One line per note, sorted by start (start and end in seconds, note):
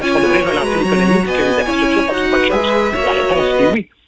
0.00 0.21 C#4
0.00 0.43 F4
0.00 0.64 C#5
0.00 0.43 G#5
0.22 0.42 B3
0.42 0.61 A#3
0.42 1.65 F#4
0.42 1.27 A#5
0.61 0.82 G#3
0.61 0.84 B4
0.83 1.25 F#3
0.83 1.25 C#5
1.25 1.67 B3
1.25 1.65 D#5
1.25 2.10 G#5
1.65 2.07 C#4
1.65 2.07 E4
1.65 2.28 C#5
2.07 2.49 D#4
2.07 2.50 F#4
2.07 2.50 F#5
2.30 2.93 B4
2.50 2.93 G#3
2.50 2.92 G#4
2.50 3.33 E5
2.92 3.32 A#3
2.92 3.74 F#4
2.92 3.52 C#5
3.32 3.74 B3
3.32 3.74 D#5
3.52 3.73 B4